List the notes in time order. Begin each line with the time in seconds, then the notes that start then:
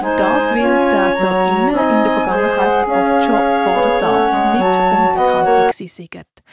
0.00 G#3 D#4 C5 G#5
0.57 C#4 F4 C#5
1.14 F#3 F#4 A#5
1.71 C4 D#4 D#5 G#5
2.27 G#3 G#4 C5
2.57 F#5
2.85 C#4 C#5 F5
3.73 B3
4.00 A3 C#4 F#5
4.32 G#3
4.57 F#3 F#4 A5
5.15 B3 D#5 F#5
5.43 A#3 C#5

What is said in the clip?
Das, weil TäterInnen in der Vergangenheit oft schon vor der Tat nicht Unbekannte gewesen sind.